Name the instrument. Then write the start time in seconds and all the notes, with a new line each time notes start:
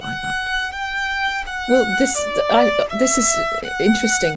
violin
0.00 F#5
0.72 G5
1.46 F#5
2.15 D5
2.89 E5
3.63 F#5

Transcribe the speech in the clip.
like that. Well, this I this is interesting